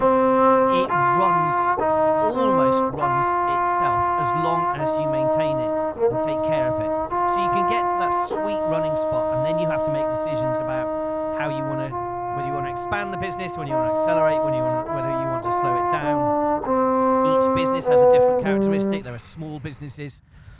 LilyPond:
\new Staff \with { instrumentName = "trombone" } { \time 4/4 \tempo 4 = 101 c'4. f'4. dis'4 | c'4 f'2. | dis'2 ais16 dis'4.~ dis'16 | f'2 dis'2~ |
dis'1 | f'2. dis'4~ | dis'4 e'4 f'4 d'4 | c'2 b4 g4 | }